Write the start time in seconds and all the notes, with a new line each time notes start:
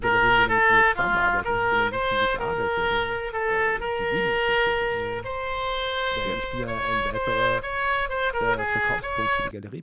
0.02 A#4
0.48 A4
0.95 F4
1.44 A#4
1.91 C5
2.39 A#4
3.32 A4
3.80 A#4
5.24 C5
6.66 C#5
7.13 C5
7.62 C#5
8.09 C5
8.33 A#4
8.57 G#4
9.02 C#5